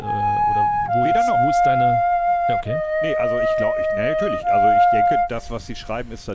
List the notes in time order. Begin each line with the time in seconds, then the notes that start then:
0.00 G#5
0.87 F5
2.64 D#5
4.41 F5